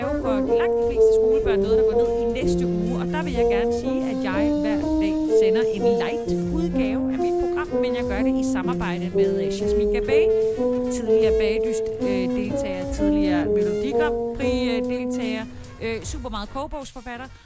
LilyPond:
\new Staff \with { instrumentName = "tuba" } { \time 4/4 \tempo 4 = 125 d'8 c'8 ais4 a4 g8 a8 | ais4 f2 ais4 | c'4 d'4 dis'4 a4 | ais4 f4 c'4 f'4 |
b4 c'4 f4 g4 | gis4 a4 b4 a4~ | a4 b4 cis'4 d'4 | gis4 ais4 b2 | }